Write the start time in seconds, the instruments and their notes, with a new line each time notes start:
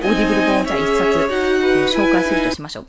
0.00 cello C4, viola D#4, violin D#5 G#5
0.64 cello C#4, viola G#4, violin C#5 E5
1.29 cello D#4, viola F#4, violin F#5
1.61 violin B4
1.91 cello E4, viola E4, violin G#5
2.24 viola D#4